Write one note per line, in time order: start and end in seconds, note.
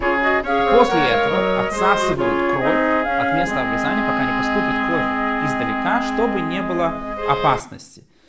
0.00 0.42 C#3
0.00 0.19 F4
0.00 0.43 G#4
0.00 0.21 C#5
0.20 0.42 F#4
0.20 0.44 D#5
0.42 0.64 C#4
0.42 0.87 G#4
0.42 1.72 C#5
0.42 0.87 F5
0.65 0.87 C4
0.87 1.10 A#3
0.87 1.74 A#4
0.87 1.08 F#5
1.10 1.30 G#3
1.10 1.28 F5
1.28 1.70 F#3
1.28 2.15 D#5
1.70 2.14 G#3
1.70 1.96 G#4
1.70 2.15 C5
1.97 2.15 F#4
2.15 2.61 C#3
2.15 2.58 F4
2.15 7.16 G#4
2.15 2.60 C#5
2.60 3.05 C4
2.60 3.04 D#4
2.60 3.03 D#5
3.03 3.46 C#4
3.03 3.45 C#4
3.03 3.47 F5
3.45 7.58 G#3
3.45 7.15 C4
3.45 7.60 D#5
7.16 7.60 G#4
7.16 7.60 C5